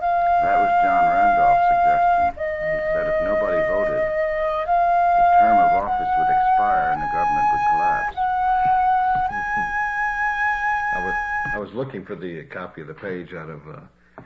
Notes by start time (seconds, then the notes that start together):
0.00 F5
2.36 D#5
4.65 F5
5.84 F#5
6.95 G#5
8.14 F#5
9.27 G#5